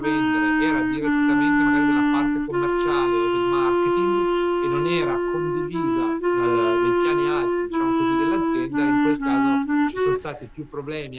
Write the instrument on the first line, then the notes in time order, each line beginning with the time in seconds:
clarinet
0.00 D#4
1.01 D4
2.50 F4
5.70 E4
6.20 F4
7.69 E4
8.69 D4
9.17 C#4
9.65 D4
9.93 F#4